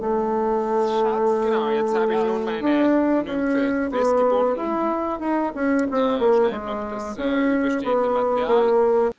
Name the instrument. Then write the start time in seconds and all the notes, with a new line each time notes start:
bassoon
0.00 A3
2.60 D4
3.25 C#4
3.91 B3
4.56 E4
5.19 D#4
5.54 C#4
5.91 C4
6.19 A#3
6.50 G#3
7.17 C#4
7.83 B3
8.46 A#3